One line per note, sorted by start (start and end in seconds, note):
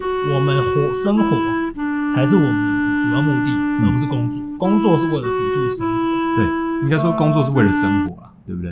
0.00 1.14 F#4
1.14 1.72 E4
1.75 4.60 D4
4.60 5.18 E4
5.19 5.76 F#4
5.76 6.91 E4
6.92 7.50 A3
7.51 8.08 D4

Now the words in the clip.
我们活生活才是我们的主要目的，而不是工作。工作是为了辅助生活。对。应该说，工作是为了生活啊，对不对？